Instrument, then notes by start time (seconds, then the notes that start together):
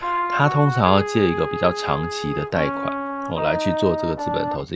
trombone
0.01 F4
0.43 F#4
0.84 G#4
2.54 C#4
3.35 D#4
4.17 D4